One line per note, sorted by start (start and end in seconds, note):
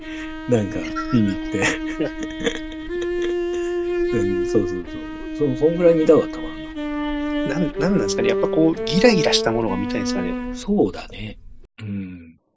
0.00 2.89 D#4
2.89 4.82 F4
4.86 6.75 D#4
6.75 7.72 D4
7.75 8.71 G3
8.75 9.67 A3
9.67 10.64 B3